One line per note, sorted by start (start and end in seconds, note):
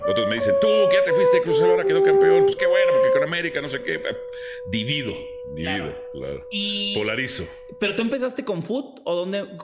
0.00 0.37 D5
0.37 1.07 C#5
1.07 1.44 B4
1.46 1.81 A4
1.81 2.54 G4
2.56 3.30 C5
3.30 8.24 B4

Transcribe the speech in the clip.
Otros me dicen, tú, que ya te fuiste, Cruz ahora quedó campeón. Pues qué bueno, porque con América, no sé qué. Divido, divido, claro. Y... Polarizo. ¿Pero tú empezaste con foot o dónde,